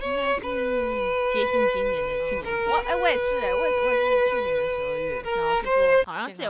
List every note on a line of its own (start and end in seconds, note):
0.00 0.40 C#5
0.42 2.42 B4
2.44 2.83 A#4
2.83 5.23 B4
5.23 5.63 A#4
5.64 6.04 C5